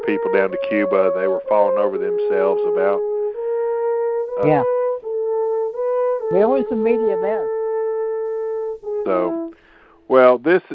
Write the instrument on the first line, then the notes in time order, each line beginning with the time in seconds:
horn
0.00 A#4
0.48 C#5
1.44 C5
1.91 G#4
3.34 A#4
4.27 B4
5.02 A4
5.73 B4
6.20 A4
6.43 G#4
6.65 A4
8.82 G#4
9.05 E4